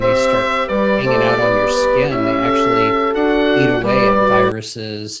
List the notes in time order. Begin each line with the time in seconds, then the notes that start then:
0.00 C4 G4 C5 E5
0.67 G3 B4 D5
1.03 A3 C5
1.39 B3 D5
1.73 B4
2.08 C#4 E4 E5
2.42 A4
3.13 D4 F#4 F#5
3.82 G3 G4 B4 D5
4.20 F#4